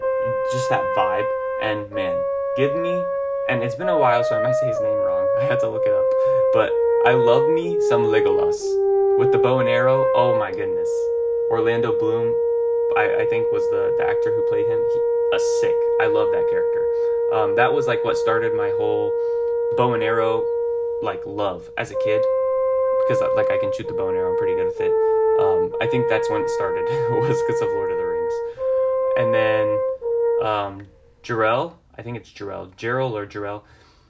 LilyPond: \new Staff \with { instrumentName = "horn" } { \time 4/4 \tempo 4 = 63 c''2 cis''2 | dis''4 cis''4 c''4 ais'4 | gis'4 g'4 c''4 ais'4~ | ais'1~ |
ais'1~ | ais'2. c''4~ | c''4 ais'4 a'4 ais'4~ | ais'2 c''4. ais'8 | }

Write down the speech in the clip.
just that vibe. And man, give me and it's been a while, so I might say his name wrong. I had to look it up. But I love me some Legolas with the bow and arrow. Oh my goodness, Orlando Bloom, I, I think was the the actor who played him. He, a sick. I love that character. Um, that was like what started my whole bow and arrow like love as a kid because like I can shoot the bow and arrow. I'm pretty good with it. Um, I think that's when it started was because of Lord of the Rings, and then um, Jarrell I think it's Jarrell, Gerald or Jarrell.